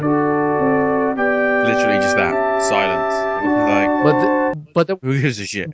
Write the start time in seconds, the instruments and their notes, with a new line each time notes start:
0.00 tuba D4, trombone F#4, horn A4, trumpet D5
0.59 tuba C4
1.16 tuba B3, trombone G4, horn D5, trumpet G5
2.28 tuba C#4, horn E5, trumpet A5
3.40 tuba D4, trombone F#4, horn D5
3.98 horn C5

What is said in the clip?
literally just that silence. It was like, but the, but the, who gives a shit?